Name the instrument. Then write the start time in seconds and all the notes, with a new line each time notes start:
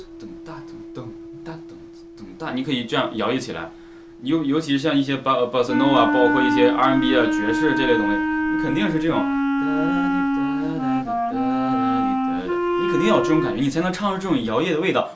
clarinet
0.00 E4
5.67 D4
6.80 D#4
9.07 C#4
10.75 C4
11.04 A#3
11.31 C4
12.44 F4